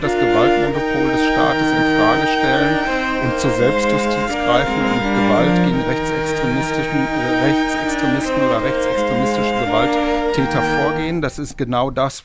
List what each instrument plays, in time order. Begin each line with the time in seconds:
0.00 cello D4, viola F4, violin A#4 F5
0.72 cello D#4, viola D#4, violin G5
1.42 cello D#3
2.18 cello D#4
2.51 cello D4
2.86 cello C4, violin C5
3.24 cello A#3
3.58 cello G#3, violin F5
4.28 cello A#3, viola D4, violin A#4
4.64 cello G#3, viola C4
5.00 cello G3, viola D4
5.37 cello F3
5.71 cello D#3, viola D#4, violin G5
7.16 cello D#4
7.87 cello D4
8.24 cello C4, violin C5
8.59 cello A#3
8.96 cello G#3, violin F5
9.63 cello A#3, viola D4, violin A#4
10.36 cello D#3, viola A#3, violin G5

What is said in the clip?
das Gewaltmonopol des Staates in Frage stellen und zur Selbstjustiz greifen und mit Gewalt gegen rechtsextremistischen, äh, Rechtsextremisten oder Rechts rechtsextremistische Gewalttäter vorgehen. Das ist genau das,